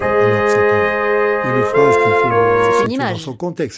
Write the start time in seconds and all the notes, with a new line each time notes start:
0.00 G#3 G#4 C5 D#5
1.71 A3 F4 F5
2.29 A#3 A#4 C#5